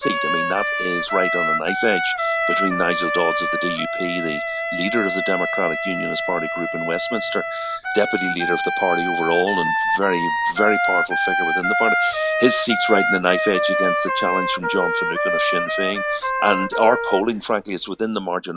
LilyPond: \new Staff \with { instrumentName = "trumpet" } { \time 4/4 \tempo 4 = 111 cis''4 d''4 e''4 fis''4 | e''4 d''2 e''4~ | e''1~ | e''2~ e''8 fis''4 g''8~ |
g''4. a''4 ais''4 f''8~ | f''8 g''4 f''4 dis''4 f''8~ | f''8 dis''8 d''4 c''4 ais'4 | d''4 dis''8 d''8 c''4 ais'4 | }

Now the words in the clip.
seat. I mean, that is right on a knife edge between Nigel Dodds of the DUP, the leader of the Democratic Unionist Party group in Westminster, deputy leader of the party overall, and very, very powerful figure within the party. His seat's right in the knife edge against the challenge from John Finucane of Sinn Féin. And our polling, frankly, is within the margin